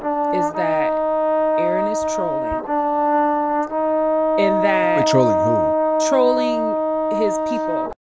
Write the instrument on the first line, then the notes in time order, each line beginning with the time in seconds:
trombone
0.00 D4
0.53 D#4
2.67 D4
3.69 D#4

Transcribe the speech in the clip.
is that Eren is trolling. And that Wait, trolling who? trolling his people.